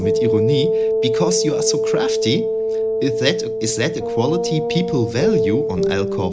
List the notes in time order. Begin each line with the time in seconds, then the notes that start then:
0.00 A3
3.99 A#3
5.17 A3
5.75 G3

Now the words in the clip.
mit Ironie, because you are so crafty, Is that, is that a quality people value on Alcor